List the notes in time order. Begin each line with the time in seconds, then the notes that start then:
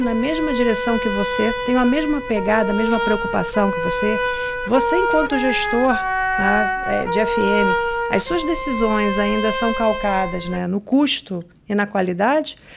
0.00 B4
2.34 A#4
3.53 B4
4.71 A#4
5.29 G#4
5.88 F#4
7.05 A#4
8.25 C5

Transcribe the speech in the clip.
na mesma direção que você, tenham a mesma pegada, a mesma preocupação que você? Você, enquanto gestor, né, é, de FM, as suas decisões ainda são calcadas né, no custo e na qualidade?